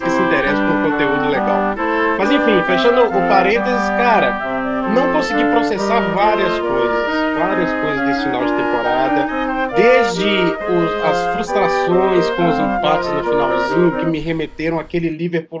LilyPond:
<<
  \new Staff \with { instrumentName = "flute" } { \time 4/4 \tempo 4 = 136 c''4 b'4 a'4 g'4 | c''4 d''4 e''4 f''4 | d''2 e''8 d''8 c''4 | f''4 dis''2 d''4 |
dis''2 f''8 fis''8 gis''4 | g''4 gis''8 g''8 f''4 dis''4~ | dis''4 f''4 g''4 dis''4 | f''4. dis''8 d''4 c''8 d''16 dis''16 | }
  \new Staff \with { instrumentName = "oboe" } { \time 4/4 g'2 fis'4 d'4 | a'4 g'2 a'4 | g'2. a'4~ | a'4 ais'4 c''4 ais'4~ |
ais'4 gis'2 ais'4~ | ais'4 dis''8 c''8 d''4 ais'4 | c''2 d''4 c''4~ | c''4 ais'8 a'8 ais'2 | }
  \new Staff \with { instrumentName = "clarinet" } { \time 4/4 e'4 d'4. c'8 b4 | e'4 d'4 c'8 b8 c'4 | b2 c'2 | d'4 g'4 f'2 |
dis'2 cis'8 dis'8 f'4 | dis'2 ais'4 g'4 | gis'2 g'2 | c'4 f'2 g'8 dis'8 | }
  \new Staff \with { instrumentName = "bassoon" } { \time 4/4 c4 g4 d4 g4 | a4 b4 c'4 f4 | g2 c4 f4 | d4 g4 a4 ais4 |
dis'4 c'4 cis'4 d'4 | dis'8 d'8 c'4 ais4 dis'4 | gis4 f4 b4 c'8 ais8 | a8 g8 f4 ais8 c'8 dis'8 c'8 | }
>>